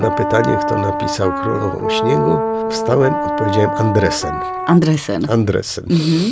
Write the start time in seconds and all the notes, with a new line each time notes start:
0.00 D4
1.19 C#4
1.80 A3
3.01 D4
4.21 F#4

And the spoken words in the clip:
na pytanie, kto napisał Królową Śniegu. Wstałem, odpowiedziałem Andresen. Andresen. Andresen.